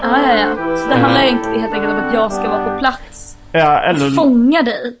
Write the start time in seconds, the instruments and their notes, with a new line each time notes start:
0.00 bassoon A3, clarinet C4, oboe E4, flute C5
0.28 clarinet D4, oboe F#4
0.55 bassoon E3, clarinet E4, oboe G4, flute B4
0.86 bassoon D3
1.09 bassoon C3, flute A4
1.40 bassoon A2
1.67 bassoon D3, clarinet D4, oboe F#4
1.95 clarinet C4
2.25 bassoon G2, clarinet B3, oboe D4, flute G4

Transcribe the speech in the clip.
Ja, ja, ja. Så det handlar egentligen helt enkelt om att jag ska vara på plats. Ja, eller, Fånga dig.